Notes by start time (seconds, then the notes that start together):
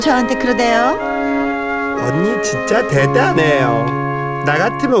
0.00 C4 D#4 G#4 D#5
0.96 C#4 F5
1.49 C#4
1.96 G#3 D#5
2.50 C4
2.96 C#3 F4 C#5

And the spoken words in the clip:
저한테 그러대요. 언니 진짜 대단해요. 나 같으면